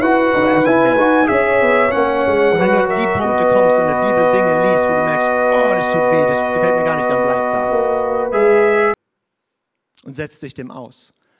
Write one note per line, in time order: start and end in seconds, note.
0.00 0.32 E4
0.00 0.64 F#4
0.00 1.28 B4
0.00 0.65 F#5
0.33 0.65 D#4
0.64 0.96 E4
0.64 1.28 G#5
0.96 1.28 D#4
0.96 1.25 F#4
1.25 1.61 C#4
1.25 1.89 G#4
1.25 2.56 C#5
1.25 1.91 E5
1.61 1.93 B3
1.91 2.26 A#3
1.91 2.55 C#4
1.91 2.87 F#5
2.27 2.58 G#3
2.56 3.22 F#3
2.56 8.32 F#4
2.56 2.88 B4
2.88 3.20 A#4
2.88 3.20 E5
3.20 7.69 B3
3.20 8.94 B4
3.20 8.31 D#5
7.71 8.32 A#3
8.32 8.94 G#3
8.32 8.94 G#4
8.32 8.94 E5